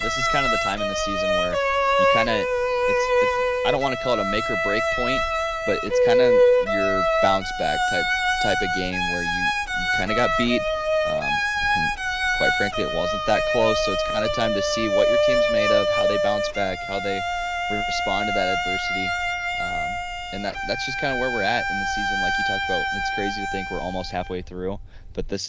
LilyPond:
\new Staff \with { instrumentName = "violin" } { \time 4/4 \tempo 4 = 79 e''4 dis''4 cis''4 b'4~ | b'4 e''2~ e''8. b'16~ | b'8. e''4 fis''2 gis''16~ | gis''8. fis''8 e''8 dis''4 gis''4 fis''16~ |
fis''8. dis''2 d''4~ d''16~ | d''4.~ d''16 f''2~ f''16~ | f''2. g''4~ | g''1 | }